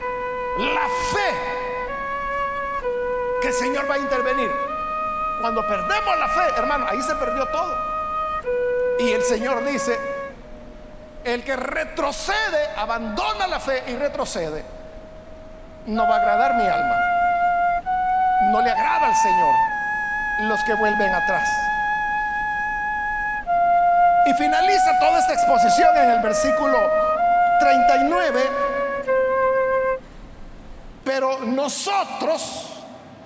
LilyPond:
\new Staff \with { instrumentName = "flute" } { \time 4/4 \tempo 4 = 64 b'2 cis''4 b'4 | cis''4 dis''2.~ | dis''4 b'4 cis''4 dis''4~ | dis''1~ |
dis''4 f''2 fis''4 | a''4 gis''2.~ | gis''4 f''4 fis''4 f''4 | dis''4 f''4 cis''4 c''4 | }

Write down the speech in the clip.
La fe que el Señor va a intervenir. Cuando perdemos la fe, hermano, ahí se perdió todo. Y el Señor dice, el que retrocede, abandona la fe y retrocede, no va a agradar mi alma. No le agrada al Señor los que vuelven atrás. Y finaliza toda esta exposición en el versículo 39. Pero nosotros